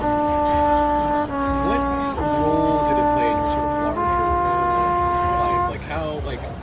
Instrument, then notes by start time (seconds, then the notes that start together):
trombone
0.00 D4
1.28 C#4
2.20 D4
3.95 F4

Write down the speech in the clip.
Um, what role did it play in your sort of larger life? Like how, like,